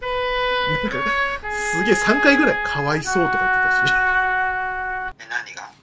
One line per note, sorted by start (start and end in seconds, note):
0.01 0.91 B4
0.91 1.38 C#5
1.42 3.04 G#4
3.04 5.12 F#4